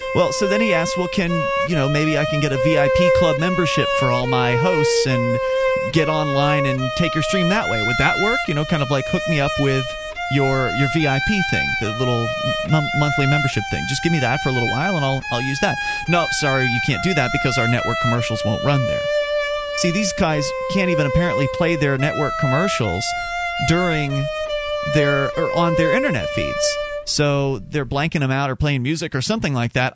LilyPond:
\new Staff \with { instrumentName = "violin" } { \time 4/4 \tempo 4 = 71 c''4. cis''8 dis''4 c''4 | cis''4 ais'4 c''4 cis''4 | dis''4 f''4 dis''2 | f''4 g''4 dis''4 f''4 |
g''2 gis''4 g''4 | f''4 e''8 d''2~ d''8 | c''2 e''4 f''4~ | f''8 dis''8 d''4 c''4 d''4 | }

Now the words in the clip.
Well, so then he asks, well, can you know maybe I can get a VIP club membership for all my hosts and get online and take your stream that way? Would that work? You know, kind of like hook me up with your your VIP thing, the little m- monthly membership thing. Just give me that for a little while, and I'll I'll use that. No, sorry, you can't do that because our network commercials won't run there. See, these guys can't even apparently play their network commercials during their or on their internet feeds. So they're blanking them out or playing music or something like that.